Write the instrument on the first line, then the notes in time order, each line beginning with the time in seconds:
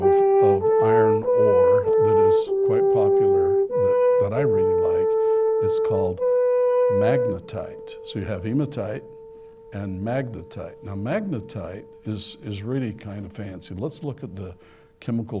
horn
0.01 G4
0.60 A4
1.24 B4
1.83 A4
2.47 G4
3.69 B4
4.34 A4
6.17 B4
7.41 A4